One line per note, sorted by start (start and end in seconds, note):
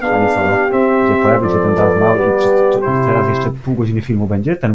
0.00 0.71 B3
0.00 0.69 D4
0.00 0.36 G#4
0.00 0.71 F5
0.36 1.42 G4
0.69 1.75 C4
0.69 1.41 C4
0.69 1.42 E5
1.41 2.12 F3
1.41 2.13 A4
1.41 2.81 D5
1.77 1.94 B3
1.97 2.14 A3
2.12 2.83 G3
2.12 2.83 B3
2.12 3.56 G4
2.81 3.56 C3
2.81 3.53 E4
2.81 3.51 C5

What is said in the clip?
w Hanie Solo, gdzie pojawił się ten Darth Maul i czy, czy, teraz jeszcze pół godziny filmu będzie, ten